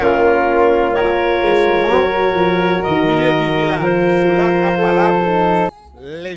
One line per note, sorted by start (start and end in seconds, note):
0.00 1.41 A#3
0.00 0.95 C#4
0.00 0.96 F4
0.00 0.92 A#4
0.92 4.77 A#4
0.92 2.83 C#5
0.99 1.90 F4
1.41 1.88 G#3
1.90 2.34 F#3
1.90 3.80 F#4
2.34 2.81 F3
2.83 3.78 D#3
2.83 3.78 D#5
3.78 5.68 F3
3.78 5.24 F4
3.78 5.69 C5
4.77 5.69 A4
5.24 5.69 D#4